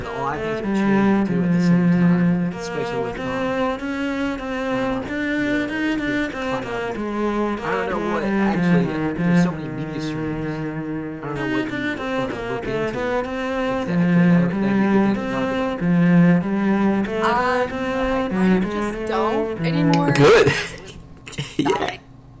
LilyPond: \new Staff \with { instrumentName = "cello" } { \time 4/4 \tempo 4 = 95 ais8 a8 g4 f2 | ais4 c'4 cis'4 c'4 | d'4 dis'8 d'8 c'8 ais8 gis4 | ais8 gis8 g8 f8 dis8 f8 dis4~ |
dis2 dis'8 d'8 c'8 ais8 | a8 b8 c'4 f4 g4 | c'4 f4 g4 a8 b8 | c'4 fis8 gis8 a4 e4 | }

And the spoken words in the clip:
lot of things are changing too at the same time, like, especially with um. I don't know if the if you're caught up with. I don't know what actually. There's so many media streams. I don't know what you uh, look into exactly. That that'd be a good thing to talk about. Um, I kind of just don't anymore. Good. yeah.